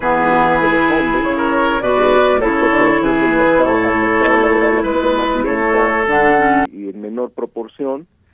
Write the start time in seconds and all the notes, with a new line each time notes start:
0.00 E3 B3 G#4 B4
0.60 E4
1.22 C#3 C#5
1.36 A#4
1.80 B2 F#4 B4 D5
2.40 C#3 E4 A4 C#5
2.70 D3
3.01 E3 G#4 B4
3.62 A2 A4 C#5
4.25 A3
4.82 G#3 B4
5.45 A3 A4 C#5
6.06 D3 D4 F#5
6.37 C#4